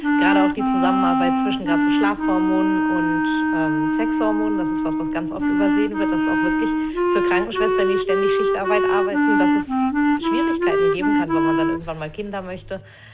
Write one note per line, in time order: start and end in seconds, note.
0.00 0.54 D4
0.55 1.62 C4
1.62 2.16 D4
2.16 5.37 D#4
5.37 5.90 D4
5.90 6.93 D#4
6.93 7.46 F4
7.52 8.05 F#4
8.05 8.58 G4
8.61 9.09 F#4
9.09 9.63 D4
9.66 9.91 C4
9.91 10.18 D4
10.20 10.59 E4
10.59 10.69 F4
10.69 10.95 G4
10.98 11.25 D4
11.25 11.79 E4